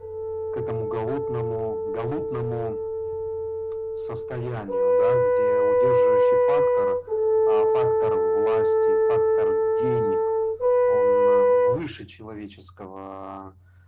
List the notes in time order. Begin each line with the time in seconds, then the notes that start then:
0.00 A4
4.68 B4
7.07 A4
10.59 B4